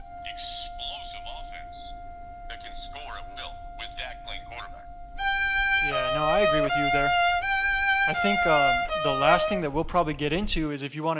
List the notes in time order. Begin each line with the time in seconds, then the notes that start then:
0.00 F5
5.18 G5
5.91 D#5
6.68 F5
7.41 G5
8.13 F5
8.88 D#5